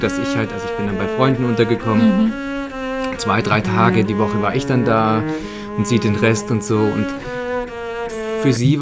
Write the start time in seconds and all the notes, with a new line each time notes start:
0.00 C#4
0.44 A#3
0.90 A3
1.35 A#3
1.80 C4
2.28 C#4
2.70 C4
3.15 A#3
3.39 G#3
3.63 F#3
4.05 G#3
4.53 C#3
4.98 D#3
5.40 G#3
6.73 C#4
7.23 B3
7.68 A#3
8.10 A3